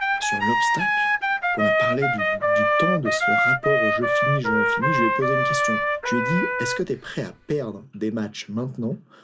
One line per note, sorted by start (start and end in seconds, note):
0.00 0.20 G5
0.20 0.40 G#5
0.40 0.78 A#5
0.78 1.19 G#5
1.21 1.41 G5
1.41 1.58 F5
1.58 1.98 D#5
2.01 2.18 F5
2.18 2.38 D#5
2.41 3.01 D5
3.05 3.20 D#5
3.20 3.60 F5
3.63 4.01 D#5
4.01 4.41 D5
4.44 4.81 A#4
4.81 5.21 C5
5.21 6.01 D5
6.03 6.84 B4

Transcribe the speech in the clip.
sur l'obstacle, qu'on a parlé du, temps de ce rapport au jeu fini, jeu infini, je lui ai posé une question. Je lui ai dit, est-ce que tu es prêt à perdre des matchs maintenant